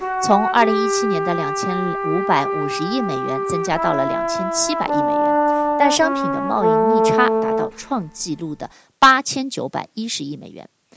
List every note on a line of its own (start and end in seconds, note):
0.00 0.57 F#4
0.57 3.71 G4
3.74 4.86 E4
4.86 5.99 D4
5.99 6.57 C#4
6.57 7.71 A3